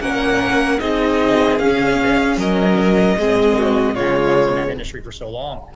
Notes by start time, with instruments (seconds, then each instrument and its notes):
0.00 cello A#3, viola C#4, violin A#4 F#5
0.79 cello C4, viola D#4, violin G#4 D#5
1.58 cello C#4, viola C#4, violin F5
2.36 cello F#3, violin A#4 D#5
3.16 cello G#3, viola C4, violin G#4
3.58 violin F#4
3.94 cello C#3, viola G#3, violin F4 C#5